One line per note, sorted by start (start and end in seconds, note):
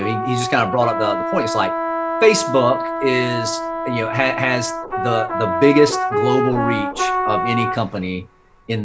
0.00 0.80 F#4
0.80 4.88 E4
4.91 5.29 F#4
5.29 5.90 E4
5.91 6.11 F#4
6.11 6.52 G#4
6.54 6.95 C#4
6.98 7.80 F#4